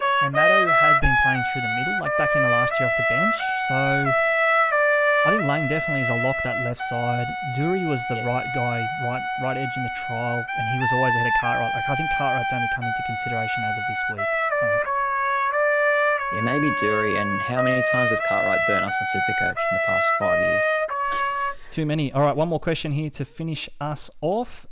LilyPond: \new Staff \with { instrumentName = "trumpet" } { \time 4/4 \tempo 4 = 89 cis''8 dis''8 e''8 gis''8 fis''4 d''4 | e''4 fis''4 e''4 d''4 | e''2 fis''2~ | fis''2.~ fis''8 g''8 |
a''4 g''2 fis''4~ | fis''4 e''8 d''8 cis''4 d''4 | cis''2 dis''4 e''4 | fis''4 e''4 dis''4 cis''4 | }